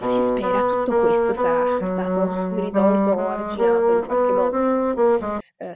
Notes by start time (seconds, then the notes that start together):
0.01 B2
0.41 B3
0.89 A#3
1.36 B3
1.79 F#3
2.73 G3
3.16 G#3
3.57 A#3
4.08 B3
4.51 C4
4.96 A#3
5.20 G#3